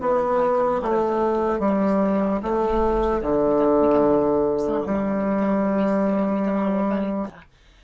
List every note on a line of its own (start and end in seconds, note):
0.00 0.81 B3
0.82 1.59 A3
1.59 2.40 G3
2.42 3.21 A3
3.21 4.84 D3
4.86 7.29 G3